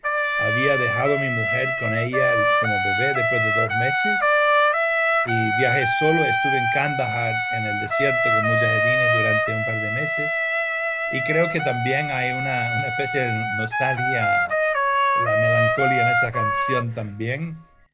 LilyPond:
\new Staff \with { instrumentName = "trumpet" } { \time 4/4 \tempo 4 = 114 d''2 e''2 | d''4 fis''4 e''4 fis''4 | d''4 e''4 fis''4 g''4~ | g''4 fis''2 e''4 |
dis''2 e''2~ | e''2 fis''2~ | fis''2 gis''8 fis''8 f''8 dis''8 | cis''4 dis''4 f''4 cis''4 | }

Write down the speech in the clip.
Había dejado a mi mujer con ella como bebé después de dos meses y viajé solo. Estuve en Kandahar, en el desierto, con mujahedines durante un par de meses. Y creo que también hay una, una especie de nostalgia, la melancolía en esa canción también